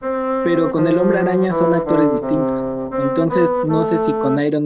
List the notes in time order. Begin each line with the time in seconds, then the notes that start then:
0.01 C4
0.75 F3
1.48 E3
1.85 D3
2.20 C3
2.90 C4
3.28 B3
3.68 A3